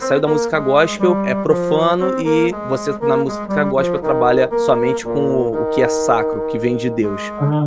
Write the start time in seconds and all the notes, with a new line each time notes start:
0.00 C4
0.25 A#3
0.53 G#3
0.98 G3
1.47 F3
1.99 C4
2.24 A#3
2.50 G#3
3.00 A#3
3.27 G#3
3.47 G3
3.77 F3
4.01 D#3
4.49 A#3
5.03 A#2
5.51 D#3
7.02 G#3